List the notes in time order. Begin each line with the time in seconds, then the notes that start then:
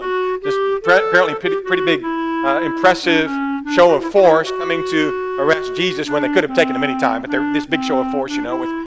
0.00 F#4
0.41 G4
0.81 A4
1.42 G4
1.62 F#4
1.99 E4
3.02 D4
3.22 C#4
3.62 D4
3.85 F#4
3.99 E4
4.15 F#4
4.21 E4
4.43 F#4
6.03 D4
6.45 C4
7.25 D4
7.67 C4
8.25 D4
8.46 E4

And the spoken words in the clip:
and just apparently pretty, pretty big, uh, impressive show of force coming to arrest Jesus when they could have taken him any time, but they're this big show of force, you know, with,